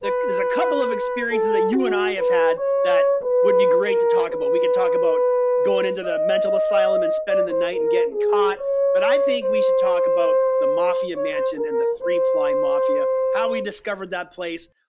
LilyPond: \new Staff \with { instrumentName = "horn" } { \time 4/4 \tempo 4 = 140 b'2. a'4 | fis'4 b'4 cis''4. b'8~ | b'4 ais'4 b'2~ | b'2 dis''2~ |
dis''4 d''8 c''8 ais'4 gis'4 | cis''2 c''2~ | c''2 cis''8 c''8 ais'4 | c''1 | }